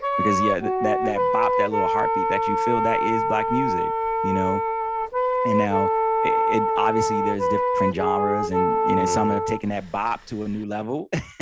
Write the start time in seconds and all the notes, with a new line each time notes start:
0.00 C#5
0.57 F#4
1.13 B4
1.70 A4
5.11 B4
5.69 A4
7.37 B4
7.94 G#4
8.50 A4